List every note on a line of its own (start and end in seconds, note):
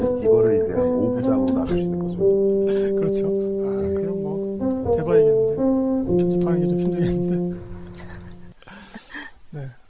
0.00 0.22 B3
0.22 0.70 A3
0.74 1.22 B3
1.22 1.68 C4
1.68 2.17 F3
2.18 4.60 G3
4.60 4.84 C4
4.85 5.08 A#3
5.08 5.56 A3
5.57 6.05 C4
6.07 7.52 F3